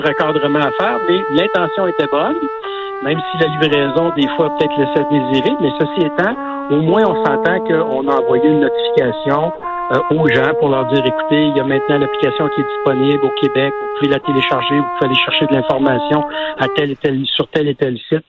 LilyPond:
\new Staff \with { instrumentName = "trombone" } { \time 4/4 \tempo 4 = 114 a'1~ | a'4 g'4 fis'4 e'4 | d'1 | cis'4 a2~ a16 ais8.~ |
ais4~ ais16 dis'4 f'4 ais8.~ | ais16 dis'2 gis'4.~ gis'16~ | gis'2. f'4~ | f'4 dis'4 d'4 dis'8 g'8 | }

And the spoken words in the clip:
recadrements à faire, mais l'intention était bonne, même si la livraison, des fois, peut-être laissé à désirer. Mais ceci étant, au moins, on s'entend qu'on a envoyé une notification euh, aux gens pour leur dire écoutez, il y a maintenant l'application qui est disponible au Québec, vous pouvez la télécharger, vous pouvez aller chercher de l'information à tel et tel sur tel et tel site.